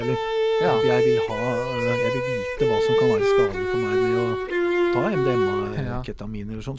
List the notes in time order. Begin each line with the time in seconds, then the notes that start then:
0.00 A4
1.29 B4
2.58 A4
3.18 G4
3.53 F#4
4.49 F4
5.12 F#4